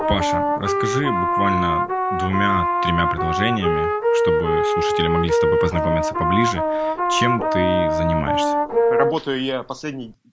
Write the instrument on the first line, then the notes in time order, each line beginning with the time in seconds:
trombone
0.00 D#4
0.18 D4
0.64 G4
1.04 F4
1.88 F#4
2.32 F4
3.17 F#4
3.61 G#4
4.02 A#4
4.44 G#4
5.28 A#4
5.73 D#4
6.14 F4
6.55 D#4
6.97 F4
7.41 D#4
8.25 D4
8.72 A#3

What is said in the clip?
Паша, расскажи буквально двумя-тремя предложениями, чтобы слушатели могли с тобой познакомиться поближе, чем ты занимаешься. Работаю я последние